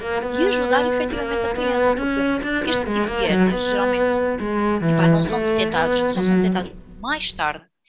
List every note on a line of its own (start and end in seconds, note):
0.00 0.22 A#3
0.22 1.09 B3
1.12 1.55 A#3
1.55 1.97 B3
1.97 2.41 C#4
2.42 2.64 D4
2.65 2.86 B3
2.86 3.07 G#3
3.07 3.29 A#3
3.29 3.50 F#3
3.50 4.38 B3
4.39 4.81 G#3
4.81 5.24 E3
5.28 5.72 A3
5.72 6.14 B3
6.14 6.58 F#3